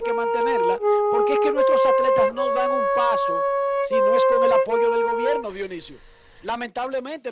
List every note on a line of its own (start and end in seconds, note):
0.00 0.78 A#4
0.78 1.54 G#4
1.54 2.32 C5
2.33 3.89 C#5
3.89 4.66 C5
4.66 5.44 A#4